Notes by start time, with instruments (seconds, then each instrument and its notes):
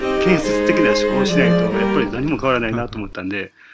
0.00 cello C4, viola D#4, violin G4 D#5
0.22 cello A#3
0.42 cello G#3, violin G#4 C5
1.09 cello G3
1.25 cello F3, viola G#3, violin D5
1.69 cello G3, viola A#3, violin G4 A#4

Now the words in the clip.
設的な思考をしないとやっぱり何も変わらないなと思ったんで。